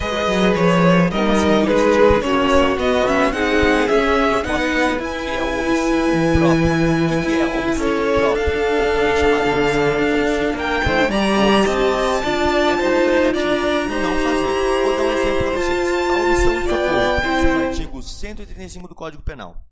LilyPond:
<<
  \new Staff \with { instrumentName = "violin" } { \time 4/4 \tempo 4 = 108 dis''4 cis''4 dis''4 b'4 | cis''4 dis''8 e''8 fis''4 e''4 | fis''4 gis''2.~ | gis''2 cis''4 f''4~ |
f''2. g''4 | ais''4 a''2. | ais''1 | a''2 g''2 | }
  \new Staff \with { instrumentName = "violin" } { \time 4/4 b'2 ais'4 gis'4 | fis'2 gis'2 | b'1~ | b'2 a'2~ |
a'2. ais'8 c''8 | d''4 dis''4 d''4 c''4 | d''4 c''2.~ | c''2 d''4 c''4 | }
  \new Staff \with { instrumentName = "viola" } { \time 4/4 gis'2 dis'2 | cis'4 b8 cis'8 dis'4 cis'4 | dis'4 e'2.~ | e'2. d'4~ |
d'1 | g'2 f'2~ | f'4 g'2. | f'2. e'4 | }
  \new Staff \with { instrumentName = "cello" } { \time 4/4 gis8 fis8 f4 g4 gis4 | ais4 b4 c'4 cis'4 | b4 e'2 e4~ | e4 e'4 cis'4 d'4~ |
d'4 d4 d'4 ais8 a8 | g4 c'4 d'4 dis'4 | d'4 dis'4 e'2 | f'2 b4 c'4 | }
>>